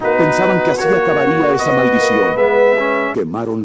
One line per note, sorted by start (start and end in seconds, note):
0.00 0.81 B3
0.00 0.77 D#4
0.00 1.57 F#4
0.00 0.76 B4
0.76 1.60 A#3
0.76 2.37 F#4
0.76 1.55 C#5
1.57 1.98 B3
1.57 3.15 B4
1.57 2.36 D#5
1.98 2.35 A#3
2.35 3.14 G#3
2.35 2.76 B3
2.35 3.15 E5
2.77 3.15 C#4